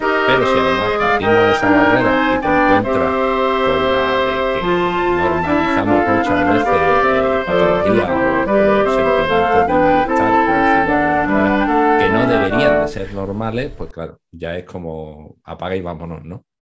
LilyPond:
<<
  \new Staff \with { instrumentName = "flute" } { \time 4/4 \tempo 4 = 149 dis''2~ dis''8 f''8 g''4~ | g''4 gis''4 g''4 e''4~ | e''2.~ e''8 a''8~ | a''2~ a''8 f''4.~ |
f''4. e''4 d''4. | c''4 d''4 e''4 f''4 | g''4 a''4 g''4 fis''4 | e''8 fis''16 g''16 fis''4 e''4 d''4 | }
  \new Staff \with { instrumentName = "oboe" } { \time 4/4 ais'4 c''4. d''8 dis''4 | ais'4 c''4 d''4 c''4~ | c''1~ | c''4. e''4 a'4 b'8 |
c''8 d''4. c''4. b'8 | g'4 b'4 c''2 | b'4 a'2. | b'4 a'4. g'8 fis'4 | }
  \new Staff \with { instrumentName = "clarinet" } { \time 4/4 g'2 gis'4 ais'4 | dis'2 d'4 g'4~ | g'2.~ g'8 f'8~ | f'4. e'4 f'8 e'8 d'8~ |
d'8 g'2 a'4 g'16 f'16 | e'4 g'2 a'4 | d'4 e'2 d'4~ | d'2 cis'4 a4 | }
  \new Staff \with { instrumentName = "bassoon" } { \time 4/4 dis'4 c'4 gis4 dis4 | d'4 c'4 b4 c'4~ | c'2.~ c'8 f8~ | f8 f'8 e'8 d'8 cis'8 d'8 c'8 b8 |
a8 b4 c'4 f4 g8 | c4 g4 c'8 b8 a4 | b4 c'4 cis'4 d'4 | g4 a4 a,4 d4 | }
>>